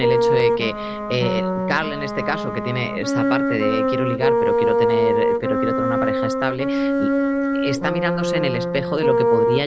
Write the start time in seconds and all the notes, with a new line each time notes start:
0.00 A#3
0.58 G#3
1.19 F#3
1.80 G#3
3.00 C#4
3.58 C4
4.20 A#3
5.41 C4
6.57 C#4
7.80 F3
9.00 A#3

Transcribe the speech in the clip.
el hecho de que eh, Carl, en este caso, que tiene esa parte de quiero ligar, pero quiero tener, pero quiero tener una pareja estable, está mirándose en el espejo de lo que podría